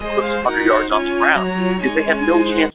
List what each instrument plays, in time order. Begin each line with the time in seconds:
0.00 cello G#3, viola G#4, violin C5 D#5
0.21 violin F5
0.43 cello D#4, viola F#4, violin A#4 F#5
0.68 violin C5
0.90 cello C#4, viola F4, violin C#5 G#5
1.33 cello F#3, viola F#4, violin A#5
1.57 viola F4
1.78 cello G#3, viola D#4, violin G#5
2.03 viola C#4
2.25 viola D#4, violin C5
2.49 violin F#5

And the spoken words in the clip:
eclipse 100 yards on the ground is they have no chance